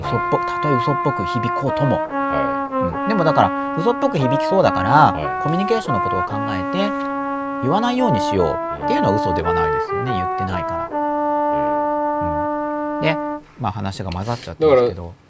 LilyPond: \new Staff \with { instrumentName = "trombone" } { \time 4/4 \tempo 4 = 143 f'1 | dis'4 cis'4. c'8 cis'4~ | cis'2 dis'4 cis'4~ | cis'8 fis'4. f'4 cis'4~ |
cis'2. d'4 | e'4 d'4. a'4 g'8 | fis'4 e'4 d'2~ | d'1 | }